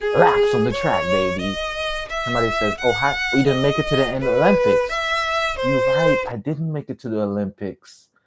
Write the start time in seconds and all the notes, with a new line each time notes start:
0.00 G#4
0.70 C#5
1.38 D#5
2.09 E5
2.77 F#5
3.45 D#5
4.21 B4
4.89 E5
5.56 C5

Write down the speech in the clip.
laps on the track, baby. Somebody says, "Oh, hi, we didn't make it to the end Olympics." You're right. I didn't make it to the Olympics,